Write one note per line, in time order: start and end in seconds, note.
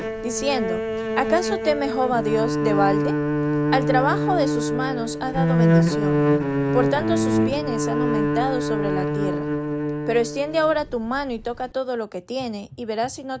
0.00 2.12 A3
2.12 5.34 D3
5.34 5.88 E3
5.89 6.41 D3
6.41 6.94 C#3
6.98 7.50 A2
7.50 10.72 D3